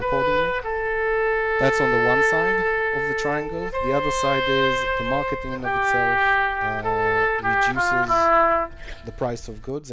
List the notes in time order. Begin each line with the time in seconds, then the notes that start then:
0.00 B4
0.63 A4
3.72 C5
5.63 G4
6.83 A4
7.42 G4
7.75 F4
8.07 E4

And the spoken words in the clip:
accordingly. That's on the one side of the triangle. The other side is the market in and of itself uh, reduces the price of goods